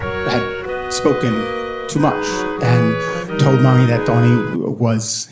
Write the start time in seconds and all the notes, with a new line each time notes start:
0.00 F#3 F#4 A#4 C#5
0.65 B3 B4 D#5
1.32 A#3
1.94 G#3 D#4 G#4 B4
2.28 F#3
2.60 E3 B4 C#5
3.11 F3
3.26 G3 D#4 A#4 D#5
3.89 G#3 G#4 B4